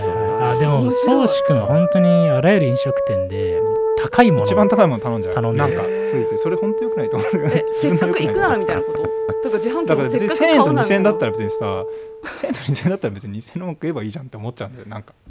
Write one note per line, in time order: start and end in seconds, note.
0.00 0.82 A4
0.84 1.21 B4
1.21 1.62 C#5
1.64 2.46 D5
2.47 3.29 C#5
3.29 4.10 A4
4.10 4.92 B4
4.93 12.32 A4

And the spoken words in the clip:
それはいはい。なあでも宗志君は本当にあらゆる飲食店で高いもの一番高いもの頼んじゃう。頼んでなんかついつい。それ本当よくないと思う。え せっかく行くならみたいなこと？とか自販機だから別にもせっかく1000円と買うなら2000円だったらら別にさ 1000円と2000円だったら別に2000円のも食えばいいじゃんって思っちゃうんだよなんか。